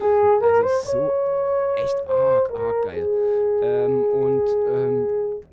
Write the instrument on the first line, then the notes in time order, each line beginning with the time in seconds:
horn
0.00 G#4
0.41 A#4
0.62 C5
0.85 C#5
2.07 C5
2.49 A#4
2.92 G#4